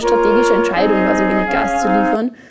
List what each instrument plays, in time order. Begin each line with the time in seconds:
0.00 bassoon A#3, clarinet F4, oboe A#4, flute C#5
0.73 bassoon C4, clarinet D#4, oboe G#4, flute D#5
1.46 bassoon C#4, clarinet C#4, flute F5
1.79 bassoon C4, clarinet D#4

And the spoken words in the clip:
strategische Entscheidung war, so wenig Gas zu liefern,